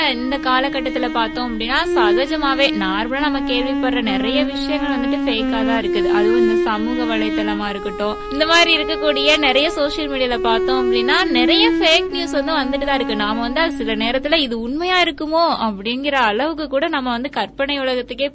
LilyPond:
\new Staff \with { instrumentName = "viola" } { \time 4/4 \tempo 4 = 134 dis'1 | f'4 dis'2 cis'4~ | cis'4 c'4 cis'2 | c'4 f'2 dis'4~ |
dis'4 gis'2.~ | gis'2. fis'4~ | fis'4 e'4. fis'8 cis'4~ | cis'1 | }